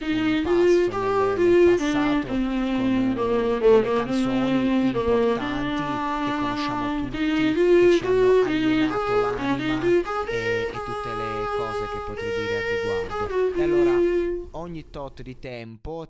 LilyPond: \new Staff \with { instrumentName = "viola" } { \time 4/4 \tempo 4 = 133 dis'4 f'4 g'4 f'4 | d'4 c'2 ais4 | a8 ais8 c'2 ais4 | d'2.~ d'8. dis'16~ |
dis'8. f'4 fis'4 dis'4 gis'16~ | gis'8. cis'8 dis'8 f'8 gis'8 ais'4 gis'16~ | gis'2. ais'4~ | ais'4 gis'8 fis'8 f'2 | }